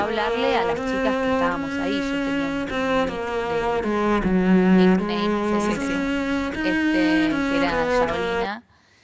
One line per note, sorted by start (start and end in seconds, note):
0.00 0.76 A#3
0.76 1.52 C4
1.52 2.67 C#4
2.70 3.08 C4
3.08 3.83 A#3
3.83 4.22 G#3
4.24 4.99 F#3
4.99 5.76 G#3
5.76 6.52 C#4
6.55 7.30 D#4
7.30 7.69 C#4
7.70 8.08 B3
8.09 8.46 A#3